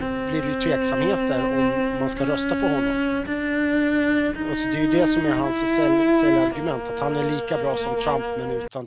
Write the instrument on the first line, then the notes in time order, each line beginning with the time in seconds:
cello
0.00 C4
2.16 C#4
3.25 D4
4.35 D#4
5.43 E4
6.51 A#3